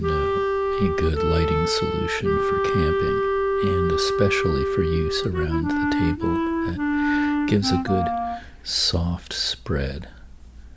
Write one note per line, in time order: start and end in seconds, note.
0.00 1.12 G4
1.13 2.22 A4
2.22 5.30 G4
5.31 5.45 F#4
5.47 5.61 E4
5.62 6.16 D4
6.16 6.72 E4
6.74 7.59 D4
7.59 7.84 C4
7.84 8.40 A#3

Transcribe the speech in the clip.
know a good lighting solution for camping, and especially for use around the table that gives a good soft spread,